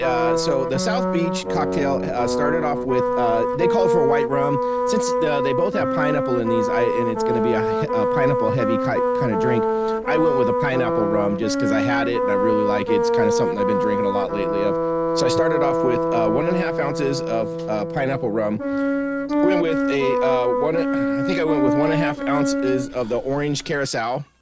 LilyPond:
\new Staff \with { instrumentName = "bassoon" } { \time 4/4 \tempo 4 = 84 e4 fis4 fis,4 b,4 | b4 ais4 b2 | c'4 b4 a4 b4 | c'8 b8 a4 b4 e4 |
cis'4 b4 ais4 b4 | e1~ | e2 cis'4 d'8 cis'8 | b4 cis'4 d'4 cis'4 | }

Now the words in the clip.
Uh, so the south beach cocktail uh, started off with uh, they called for a white rum. Since uh, they both have pineapple in these I, and it's going to be a, a pineapple heavy ki- kind of drink i went with a pineapple rum just because i had it and i really like it. It's kind of something i've been drinking a lot lately of so i started off with uh, one and a half ounces of uh, pineapple rum went with a uh, one. I think I went with one and a half ounces of the orange curaçao,